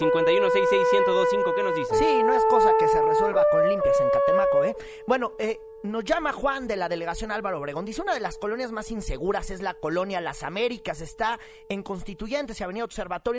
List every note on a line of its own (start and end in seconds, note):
0.00 1.90 B4
1.90 3.32 A4
3.33 3.79 D5
3.79 4.73 C#5
4.73 12.83 A4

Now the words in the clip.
5166125, ¿qué nos dicen? Sí, no es cosa que se resuelva con limpias en Catemaco, ¿eh? Bueno, eh, nos llama Juan de la delegación Álvaro Obregón. Dice, una de las colonias más inseguras es la colonia Las Américas. Está en Constituyentes y Avenida Observatorio.